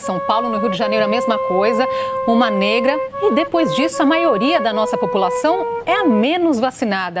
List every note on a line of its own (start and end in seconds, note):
0.00 0.78 C#5
0.78 3.10 C5
3.10 3.49 C#5
3.52 3.90 C5
3.90 4.68 C#5
4.69 5.44 B4
5.44 5.83 A#4
5.85 6.24 B4